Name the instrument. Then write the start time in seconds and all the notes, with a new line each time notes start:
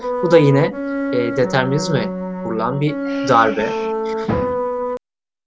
bassoon
0.00 B3
0.70 C#4
1.42 F#3
2.85 C#4
3.56 A3
4.28 B3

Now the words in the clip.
Bu da yine e, determinizme kurulan bir darbe.